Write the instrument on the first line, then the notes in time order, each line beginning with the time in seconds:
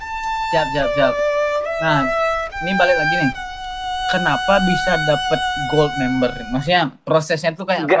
violin
0.00 A5
0.82 D5
1.65 E5
2.51 G5
3.34 F#5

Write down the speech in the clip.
siap siap siap. Nah, ini balik lagi nih. Kenapa bisa dapat gold member? Maksudnya prosesnya tuh kayak Enggak.